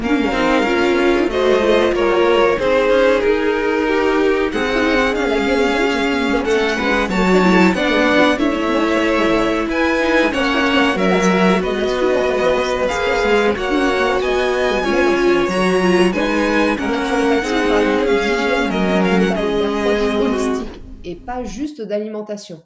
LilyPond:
<<
  \new Staff \with { instrumentName = "violin" } { \time 4/4 \tempo 4 = 93 f''2 dis''4 cis''4 | c''4 ais'2 fis''4 | f''2 fis''4 a''4 | fis''4 e''2 gis''4 |
fis''4 e''4 dis''2 | f''4 fis''4 gis''2 | ais''4 gis''4 fis''2 | f''4 dis''8 f''16 fis''16 dis''2 | }
  \new Staff \with { instrumentName = "violin" } { \time 4/4 ais'2 c''4 ais'4 | gis'2 g'4 gis'4~ | gis'2 a'8 b'8 cis''4 | d''4 cis''2 b'4 |
cis''4 ais'4 b'2~ | b'4 cis''4 dis''4 cis''4~ | cis''4 b'4 ais'4 gis'4~ | gis'4 ais'4 gis'4. fis'8 | }
  \new Staff \with { instrumentName = "viola" } { \time 4/4 cis'8 dis'8 f'4 fis'8 f'4. | dis'1 | cis'2. fis'8 e'8 | d'4 e'2~ e'8 dis'8 |
cis'4 fis'2. | gis'4 fis'2 f'4 | fis'8 f'8 dis'4 cis'4 dis'4 | cis'2. c'4 | }
  \new Staff \with { instrumentName = "cello" } { \time 4/4 ais8 c'8 cis'4 a4 ais4 | c'8 cis'8 dis'2 c'4 | cis'2 a8 gis8 fis4 | b4 a2 e'4 |
ais4 fis4 b2 | ais8 gis8 ais4 b4 cis'4 | fis4 gis4 ais4 c'4 | cis'4 fis4 gis2 | }
>>